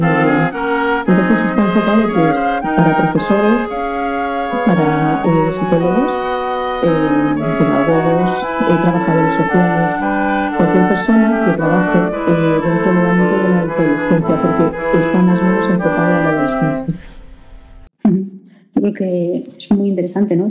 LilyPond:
<<
  \new Staff \with { instrumentName = "flute" } { \time 4/4 \tempo 4 = 114 f''4 fis''4 dis''2 | f''4 g''4 gis''4 f''4~ | f''4 fis''4 ais''8 gis''8 fis''4~ | fis''4 gis''4 e''4 fis''4 |
gis''4 a''4 fis''4 g''4 | fis''4 e''4 d''2 | c''4 b'2 a'4 | b'4 c''4 d''4 e''4 | }
  \new Staff \with { instrumentName = "oboe" } { \time 4/4 a'8 gis'8 ais'4 gis'4 c''4 | cis''8 c''8 ais'4 c''4 cis''4~ | cis''2. dis''4~ | dis''2 cis''4. b'8~ |
b'4 a'2 b'4 | a'4. g'8 fis'4 b'4 | a'2 gis'4 e'4 | gis'4 a'4 g'2 | }
  \new Staff \with { instrumentName = "clarinet" } { \time 4/4 c'4 cis'4 dis'4 gis'4~ | gis'4 dis'4 gis'2~ | gis'4 cis'4 fis'2~ | fis'4 dis'4 gis'4 fis'4 |
e'2 d'2~ | d'4 cis'4 d'4 e'4~ | e'4 f'4 e'8 d'8 c'4 | e'2 d'4 c'4 | }
  \new Staff \with { instrumentName = "bassoon" } { \time 4/4 f4 ais4 c'4 gis4 | cis'4 dis'4 gis4 cis'4~ | cis'8 b8 ais8 gis8 fis4 b4~ | b4 c'4 cis'4 dis'4 |
e'4 cis'4 d'4 g4 | d4 a4 b8 a8 gis4 | a4 d4 e4 a,4 | e4 a4 b4 c'4 | }
>>